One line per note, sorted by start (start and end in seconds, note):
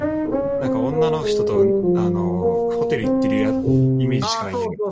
0.00 0.29 D#4
0.31 0.61 C#4
0.62 0.91 C4
0.91 1.21 A#3
1.21 1.52 G#3
1.54 1.82 G3
1.82 2.41 F3
2.41 3.01 A#3
3.02 3.63 C4
3.66 4.24 C3